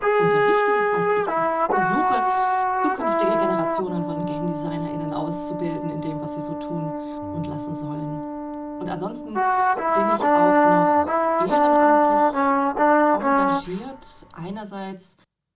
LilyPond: \new Staff \with { instrumentName = "trombone" } { \time 4/4 \tempo 4 = 141 gis'2. e'4 | fis'2. e'4~ | e'4 d'2.~ | d'1~ |
d'1~ | d'2 fis'4 e'4 | d'2 e'4 d'4~ | d'4 cis'4 d'4 cis'4 | }